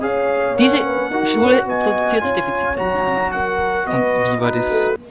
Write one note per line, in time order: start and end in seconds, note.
0.00 0.55 C#4
0.00 0.55 G#4
0.00 0.83 C#5
0.00 0.57 F5
0.55 1.10 A#3
0.55 1.12 C#4
0.55 1.67 F#5
0.83 1.09 B4
1.09 1.37 D#4
1.09 2.20 F#4
1.09 1.64 A#4
1.41 1.65 C#4
1.65 2.20 B3
1.65 2.21 D#5
1.65 2.78 G#5
2.20 2.78 C#4
2.20 2.75 F4
2.20 3.31 C#5
2.75 3.86 F#3
2.75 4.38 F#4
2.75 3.31 A#5
3.31 3.86 A#4
3.31 3.86 F#5
3.86 4.68 B3
3.86 4.41 B4
3.86 4.41 D#5
4.38 4.93 D#4
4.38 4.96 F#4
4.38 4.96 B4
4.70 4.96 A3